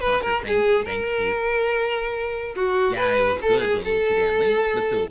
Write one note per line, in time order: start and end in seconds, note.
0.00 0.21 B4
0.21 0.42 A#4
0.47 0.85 G#4
0.85 2.55 A#4
2.56 2.96 F#4
2.96 3.38 B4
3.41 3.60 A4
3.60 3.81 G#4
3.84 5.08 A4